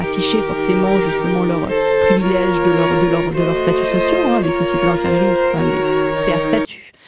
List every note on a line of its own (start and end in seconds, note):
0.00 2.22 D#3
0.00 2.22 D#4
0.00 1.68 G4
0.00 1.66 A#4
1.67 2.20 A4
1.67 2.19 C5
2.19 3.33 A#3
2.19 3.32 F4
2.19 3.31 A#4
2.19 3.30 C#5
3.32 4.44 A3
3.32 3.87 F#4
3.32 4.44 C5
3.32 4.42 D#5
3.88 5.55 F4
4.42 5.55 A#3
4.42 6.65 A#4
4.42 4.97 C#5
5.03 5.56 C5
5.56 6.65 D#3
5.56 6.11 F#4
5.56 6.65 C#5
6.14 6.65 D#4